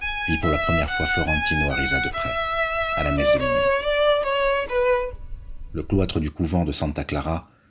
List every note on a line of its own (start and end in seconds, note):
0.00 0.42 G#5
0.42 0.85 E5
0.87 1.27 F#5
1.27 1.69 G#5
1.69 2.12 F#5
2.13 3.17 E5
3.17 3.38 D5
3.39 3.82 C#5
3.82 4.23 D5
4.23 4.66 C#5
4.68 5.11 B4